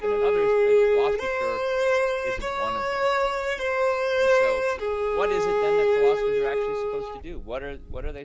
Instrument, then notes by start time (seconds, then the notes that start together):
violin
0.00 G#4
1.19 C5
2.41 C#5
3.58 C5
4.78 G#4